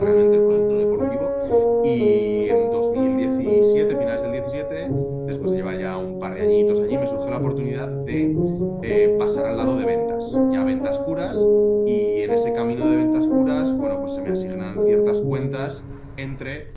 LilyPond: \new Staff \with { instrumentName = "tuba" } { \time 4/4 \tempo 4 = 122 gis2 cis'4 ais4 | gis4 ais4 c'4 gis4 | cis'2 cis4 fis4~ | fis4 gis4 cis'4 cis4~ |
cis8 dis8 f8 fis8 gis4 cis'8 c'8 | ais4 c'4 cis'4 gis4~ | gis4 ais4 dis'4 c'4 | cis'4 fis4 gis4 cis4 | }